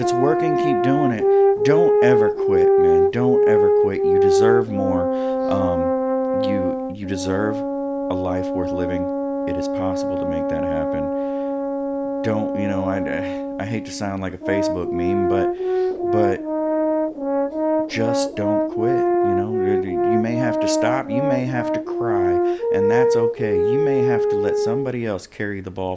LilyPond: \new Staff \with { instrumentName = "horn" } { \time 4/4 \tempo 4 = 77 f'4. g'8 gis'4 g'4 | gis'4 g'4 c'2~ | c'4 cis'2.~ | cis'1~ |
cis'2~ cis'8 dis'8 f'4 | fis'8 f'8 dis'4 cis'8 dis'8 cis'8 dis'8 | f'4 fis'8 f'8 dis'4 cis'8 dis'8 | f'4 ais'4 gis'2 | }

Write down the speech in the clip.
it's working keep doing it. Don't ever quit man. Don't ever quit. You deserve more. Um, you you deserve a life worth living it is possible to make that happen don't you know i i hate to sound like a facebook meme but but just don't quit you know you may have to stop you may have to cry and that's okay you may have to let somebody else carry the ball